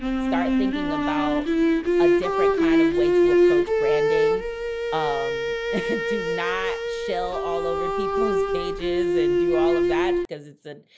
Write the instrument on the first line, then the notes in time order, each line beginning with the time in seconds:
viola
0.00 C4
0.72 D4
1.46 E4
1.85 F4
2.23 G4
2.57 E4
2.92 F4
3.67 A4
4.39 A#4
7.32 G4
8.80 F4